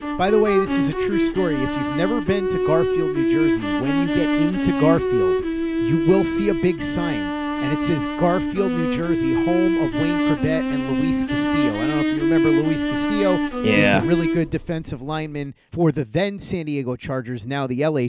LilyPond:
\new Staff \with { instrumentName = "viola" } { \time 4/4 \tempo 4 = 133 d'8 fis'8 g'8 cis'8 fis'8 e'8 d'4~ | d'4 fis'2 e'4 | d'8 cis'8 d'4 cis'4 fis'4 | e'2. d'4~ |
d'2. b4 | e'2 d'4 c'4~ | c'4 d'4 dis'4 e'4 | d'2 b4 e'4 | }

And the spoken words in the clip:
By the way, this is a true story. If you've never been to Garfield, New Jersey, when you get into Garfield, you will see a big sign, and it says Garfield, New Jersey, home of Wayne Chrebet and Luis Castillo. I don't know if you remember Luis Castillo. Yeah. He's a really good defensive lineman for the then San Diego Chargers, now the LA